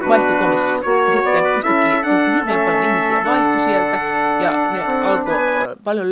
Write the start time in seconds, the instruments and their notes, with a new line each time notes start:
0.00 bassoon B2, saxophone D4, trumpet F#4 B4
0.43 bassoon B3
0.81 bassoon A#3, saxophone F#4, trumpet C#5
1.23 bassoon B3, trumpet D5
1.43 trumpet B4
1.60 bassoon C#4, saxophone E4, trumpet A4 E5
2.03 bassoon D4, saxophone D4, trumpet F#5
2.44 bassoon A3, saxophone C#4, trumpet E5
3.23 bassoon D3, saxophone D4, trumpet F#5
4.44 bassoon D4
4.85 bassoon C4
5.25 bassoon B3, trumpet B4 G#5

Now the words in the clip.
vaihtui komissio, ja sitten yhtäkkiä niin hirveän paljon ihmisiä vaihtui sieltä, ja ne alkoi paljon